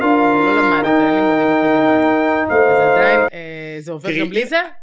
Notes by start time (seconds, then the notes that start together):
0.00 D4 F4 A#4 F5
0.82 D#4 G5
2.48 A3 C5 F5